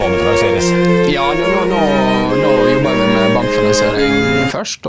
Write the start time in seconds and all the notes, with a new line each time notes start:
0.00 A#3 F4 A#4 C#5
0.56 F3 C5
0.86 A4
1.11 A#3 A#4 C#5
1.42 G#3
1.69 G3 D#4 D#5
2.26 G#3 G#4 C5
2.80 G3 A#4 C#5
3.40 G#3 G#4 C5
3.95 C#3 C#4 F5
4.24 C4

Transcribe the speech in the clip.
lånefinansieres? Ja, nå, nå, nå, jobber vi med bankfinansiering først.